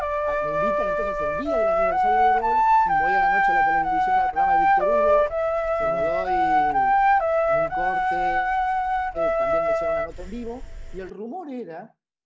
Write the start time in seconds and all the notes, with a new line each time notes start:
0.00 D5
1.44 E5
1.91 F#5
2.41 A5
2.88 G5
3.83 F#5
4.35 G5
4.80 D5
5.30 E5
6.24 F#5
6.73 G5
7.20 E5
7.69 F#5
9.14 E5